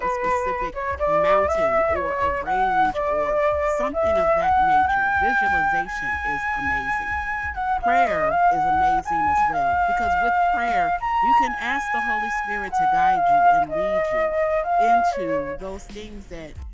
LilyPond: \new Staff \with { instrumentName = "flute" } { \time 4/4 \tempo 4 = 123 b'4. cis''8 d''4 e''4 | cis''4 fis''4 d''2 | e''4 fis''4 g''2 | gis''2.~ gis''8 fis''8 |
f''8 dis''8 f''8 fis''4 gis''4 f''8~ | f''2~ f''8 ais''4 gis''8~ | gis''2 fis''4 f''4 | dis''2 f''4 cis''4 | }